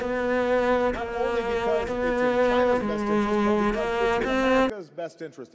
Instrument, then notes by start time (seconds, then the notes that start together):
cello
0.00 B3
0.95 A#3
1.87 B3
2.80 G#3
3.74 A#3
4.24 C4